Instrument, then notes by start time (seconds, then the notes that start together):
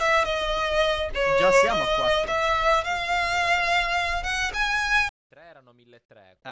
violin
0.00 E5
0.24 D#5
1.14 C#5
1.69 D#5
2.27 E5
2.84 F5
4.23 F#5
4.53 G#5